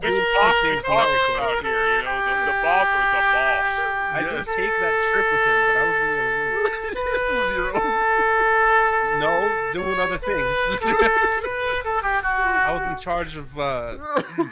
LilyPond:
\new Staff \with { instrumentName = "oboe" } { \time 4/4 \tempo 4 = 147 ais'2 c''4. ais'8 | a'4 g'2.~ | g'2. a'4~ | a'1~ |
a'4 b'2 a'4~ | a'1 | cis''4 b'4. a'4. | b'4 a'8 g'8 fis'2 | }